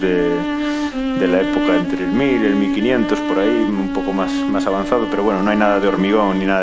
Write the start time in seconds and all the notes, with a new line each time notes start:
0.00 D4
0.91 C4
1.40 D4
1.84 C#4
2.78 D4
3.73 C#4
4.69 D4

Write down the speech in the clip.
de, de la época entre el 1000 y el 1500, por ahí, un poco más, más avanzado, pero bueno, no hay nada de hormigón, ni nada